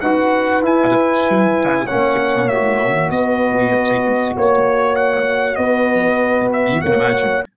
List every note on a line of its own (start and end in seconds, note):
0.00 0.62 D#4
0.00 0.62 F#4
0.00 1.85 B4
0.00 0.62 F#5
0.62 1.86 E4
0.62 1.86 G#5
1.85 3.10 A#3
1.85 2.50 C#4
1.85 3.09 C#5
1.85 2.48 F#5
2.48 7.44 F#4
2.48 3.10 E5
3.10 4.34 B3
3.10 4.35 B4
3.10 4.34 D#5
4.35 5.57 A#3
4.35 5.58 C#5
4.35 4.95 C#5
4.95 5.55 F#5
5.55 6.81 B3
5.55 6.81 B4
5.55 6.48 D#5
6.52 6.81 E5
6.81 7.45 A#3
6.81 7.44 C#5
6.81 7.43 F#5